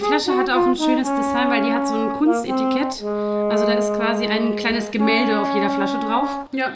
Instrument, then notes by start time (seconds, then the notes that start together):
saxophone
0.00 G#4
0.24 F#4
0.51 F4
0.77 D#4
1.01 C#4
2.23 A#3
2.46 C4
2.95 G#3
4.95 C#4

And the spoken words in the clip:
Flasche hat auch ein schönes Design, weil die hat so ein Kunstetikett. Also da ist quasi ein kleines Gemälde auf jeder Flasche drauf. Ja,